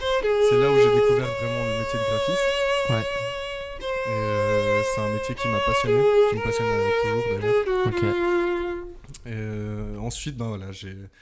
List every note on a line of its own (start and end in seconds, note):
0.00 0.22 C5
0.22 1.23 G#4
1.23 3.79 C#5
3.81 5.34 C5
5.37 5.86 C#5
5.86 6.36 G#4
6.36 7.38 A#4
7.41 7.66 G#4
7.66 7.91 F#4
7.91 8.94 F4